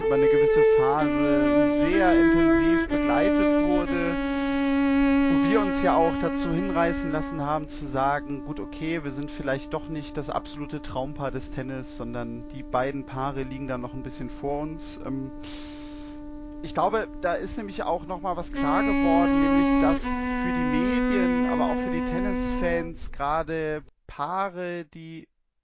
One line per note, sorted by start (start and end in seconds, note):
0.00 0.95 A4
0.99 1.91 D4
1.91 2.86 E4
2.90 3.84 D4
3.84 7.65 C#4
7.66 18.55 D4
18.55 19.97 C#4
20.02 22.88 B3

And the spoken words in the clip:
über eine gewisse Phase sehr intensiv begleitet wurde, wo wir uns ja auch dazu hinreißen lassen haben zu sagen, gut, okay, wir sind vielleicht doch nicht das absolute Traumpaar des Tennis, sondern die beiden Paare liegen da noch ein bisschen vor uns. Ähm, ich glaube, da ist nämlich auch nochmal was klar geworden, nämlich dass für die Medien, aber auch für die Tennisfans gerade Paare, die